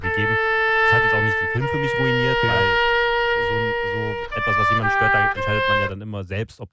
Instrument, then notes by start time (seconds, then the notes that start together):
oboe
0.03 A4
1.60 A#4
4.31 D5
4.81 G4
5.36 C5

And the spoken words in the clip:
gegeben. Das hat jetzt auch nicht den Film für mich ruiniert, Ja. weil so, ein, so etwas, was jemanden stört, da entscheidet man ja dann immer selbst, ob